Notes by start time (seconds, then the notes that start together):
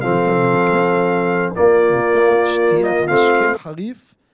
0.00 F3 C4 A4 F5
1.54 A#3 F4 D5
2.83 D#5
3.07 A3 C4 F5